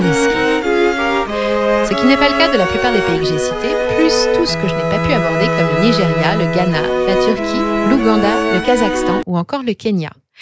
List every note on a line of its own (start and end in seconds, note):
0.00 0.33 A#3
0.00 0.30 C#4
0.00 0.64 A#4
0.00 0.61 F#5
0.30 0.61 C4
0.30 0.62 D#4
0.61 1.25 C#4
0.61 0.95 F4
0.61 0.96 G#4
0.61 1.25 F5
0.96 1.28 G4
0.96 1.28 A#4
1.26 1.89 G#3
1.26 2.55 G#4
1.26 1.89 C5
1.26 1.90 D#5
1.89 2.54 C#4
1.89 3.17 C#5
1.89 2.54 E5
2.54 3.18 A#3
2.54 3.50 F#4
2.54 3.18 F#5
3.19 4.47 B3
3.19 7.96 B4
3.19 4.48 D#5
3.50 3.82 G#4
3.86 4.44 A4
4.44 6.71 E3
4.44 6.67 G#4
4.44 6.70 E5
6.70 7.35 B3
6.70 7.37 F#4
6.70 7.34 D#5
7.35 7.99 G#3
7.35 8.63 E4
7.35 7.98 E5
7.96 8.63 A3
7.96 8.60 C#5
7.96 9.23 F#5
8.63 9.23 B3
8.63 9.23 D#4
8.63 8.93 B4
8.93 9.23 F#4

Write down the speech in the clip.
risquée. Ce qui n'est pas le cas de la plupart des pays que j'ai cités, plus tout ce que je n'ai pas pu aborder comme le Nigeria, le Ghana, la Turquie, l'Ouganda, le Kazakhstan ou encore le Kenya.